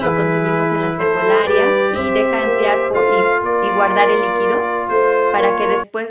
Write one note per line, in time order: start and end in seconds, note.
0.00 0.99 E3
0.00 1.45 E4
0.00 0.97 G#4
0.00 0.98 B4
0.97 1.47 A3
0.97 1.43 A4
0.97 1.46 C5
1.43 1.96 G3
1.43 2.93 G4
1.43 1.92 B4
1.43 1.95 D5
1.93 2.43 C4
1.93 3.39 C5
1.93 2.92 E5
2.43 2.92 A#3
2.93 3.41 A3
2.93 5.84 F4
2.93 3.42 F5
3.40 4.88 A#3
3.40 4.86 A#4
3.40 4.88 D5
4.87 5.36 A3
4.87 5.36 C5
4.87 5.37 C5
5.36 5.84 A#3
5.36 5.84 A#4
5.36 5.84 C#5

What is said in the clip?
lo conseguimos en las herbolarias y deja enfriar por, y, y guardar el líquido para que después